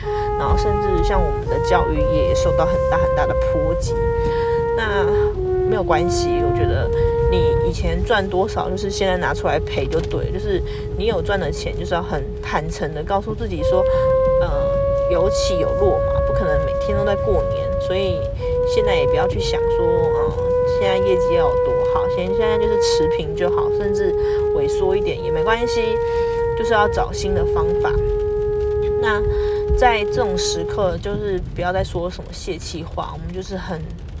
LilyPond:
\new Staff \with { instrumentName = "horn" } { \time 4/4 \tempo 4 = 62 gis'4. ais'8 c''2 | ais'4 gis'8 fis'8 f'4 ais'4 | gis'1~ | gis'2 c''4 cis''4~ |
cis''2. b'4 | ais'4 b'2 ais'4 | gis'2 ais'2 | gis'1 | }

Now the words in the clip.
然后甚至像我们的教育也受到很大很大的波及。那没有关系，我觉得你以前赚多少，就是现在拿出来赔就对，就是你有赚的钱，就是要很坦诚的告诉自己说，嗯。有起有落嘛，不可能每天都在过年，所以现在也不要去想说，嗯，现在业绩要有多好，现现在就是持平就好，甚至萎缩一点也没关系，就是要找新的方法。那在这种时刻，就是不要再说什么泄气话，我们就是很